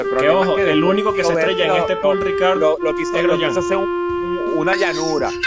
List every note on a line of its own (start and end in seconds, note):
0.00 1.36 G4
1.37 2.05 A4
2.06 2.75 G4
2.76 5.44 F4